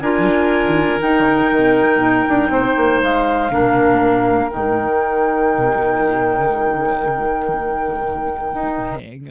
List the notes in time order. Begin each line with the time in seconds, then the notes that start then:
0.00 D4 F4 A#4 G#5
1.01 D#4 G5
1.51 D#3
2.00 D#4
2.28 D4
2.49 C4 C5
2.76 A#3
3.02 G#3 F5
3.51 A#3 D4 A#4
4.49 D#3 D#4 G5
8.53 D#4